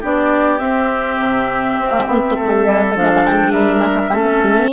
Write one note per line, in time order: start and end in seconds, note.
0.00 0.60 B3
0.00 0.59 D4
0.00 2.35 G4
0.00 0.58 D5
0.58 2.94 C4
0.58 1.19 C4
0.58 2.94 E5
1.19 1.78 C3
1.78 2.06 C4
2.06 2.36 B3
2.35 2.66 A3
2.35 3.52 A4
2.66 2.94 G3
2.94 3.52 F3
2.94 4.11 D4
2.94 3.25 F5
3.25 3.51 G5
3.51 4.11 G3
3.51 4.10 A#4
3.51 4.68 E5
4.11 4.68 A3
4.11 4.68 C#4
4.11 4.68 A4